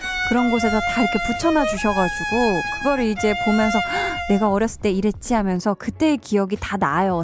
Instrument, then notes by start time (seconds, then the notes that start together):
violin
0.00 F#5
0.37 F5
1.42 D#5
1.76 G#5
3.15 F5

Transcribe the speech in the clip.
그런 곳에다 다 이렇게 붙여놔 주셔가지고 그거를 이제 보면서 내가 어렸을 때 이랬지 하면서 그때의 기억이 다 나요.